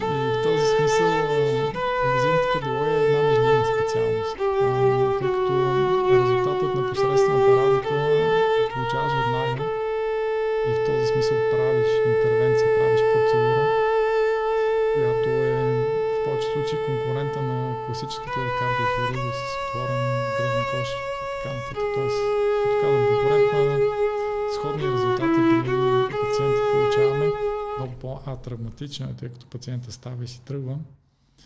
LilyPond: \new Staff \with { instrumentName = "violin" } { \time 4/4 \tempo 4 = 69 a'2 b'4 a'4~ | a'4 g'4 fis'2 | g'4 a'4 ais'4 a'4~ | a'1~ |
a'1~ | a'4 b'4 cis''2~ | cis''4 gis'2.~ | gis'8 fis'8 e'8 fis'8 gis'2 | }